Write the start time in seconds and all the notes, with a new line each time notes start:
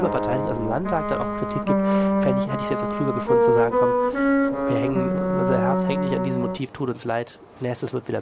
0.00 G#2
0.84 G#3
1.65 G3
2.47 G#3
3.26 A#3
3.70 B3
4.12 C#4
4.51 C#3
4.93 F#3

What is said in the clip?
überparteilich aus dem Landtag dann auch Kritik gibt, fände ich, hätte ich es jetzt so klüger gefunden zu sagen, komm, wir hängen, unser Herz hängt nicht an diesem Motiv, tut uns leid, nächstes wird wieder